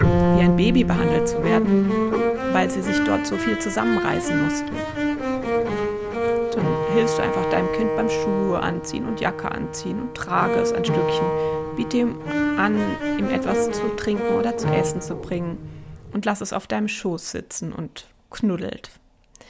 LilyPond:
\new Staff \with { instrumentName = "double bass" } { \time 4/4 \tempo 4 = 127 f2 ais4 a8 g8 | a8 ais8 c'4 d'4 e'4 | f'4 d'4 dis'8 d'8 c'8 ais8 | gis4 ais4 dis2~ |
dis1~ | dis2 ais4 dis4~ | dis2 d'4 dis'8 d'8 | c'8 ais8 gis4 ais4 dis4 | }